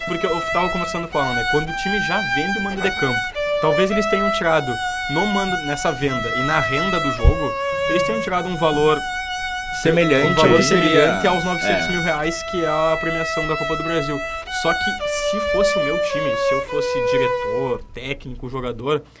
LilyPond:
\new Staff \with { instrumentName = "violin" } { \time 4/4 \tempo 4 = 108 e''2 fis''4 g''4~ | g''4 fis''4 d''4 e''4 | fis''2. e''4~ | e''4 cis''2 fis''4~ |
fis''2 e''2 | fis''2 e''2~ | e''2 fis''4 d''4~ | d''4 cis''4 b'2 | }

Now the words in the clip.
Porque eu tava conversando com ela, né? Quando o time já vende o mando de campo, talvez eles tenham tirado no mando, nessa venda e na renda do jogo, eles tenham tirado um valor. Semelhante. um valor semelhante aos 900 é. mil reais que é a premiação da Copa do Brasil. Só que se fosse o meu time, se eu fosse diretor, técnico, jogador,